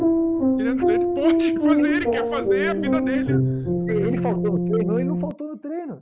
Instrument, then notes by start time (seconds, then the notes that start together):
tuba
0.00 E4
0.39 C4
0.81 F4
1.21 E4
1.60 D4
2.04 A#3
2.44 G3
2.85 C4
3.27 C3
3.65 F3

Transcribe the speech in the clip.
Ele, é- ele pode fazer, ele quer fazer a vida dele. ele faltou no treino, ele não faltou no treino.